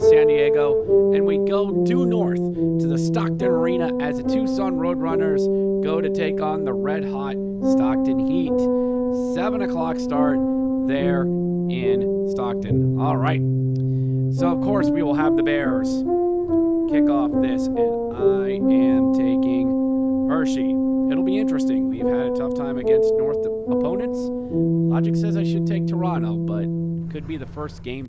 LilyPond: \new Staff \with { instrumentName = "tuba" } { \time 4/4 \tempo 4 = 71 a4 g4 f4 e4 | b4 c'4 g2~ | g4 c'4 b2 | c'4 f4 g4 c4~ |
c4 c'8 d'8 e'8 c'8 f'8 e'8 | d'8 c'8 ais8 g8 c'2~ | c'2 b4 a4 | b4 e2. | }